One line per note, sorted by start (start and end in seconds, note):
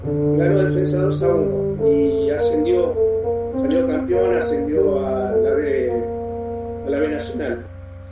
0.03 1.18 D3
1.18 1.77 G3
1.78 2.37 A3
2.37 2.94 A#3
2.94 3.23 A3
3.23 3.53 A#3
3.53 4.11 C4
4.12 4.71 A#3
4.75 5.29 G3
5.29 5.87 A3
5.87 7.64 A#3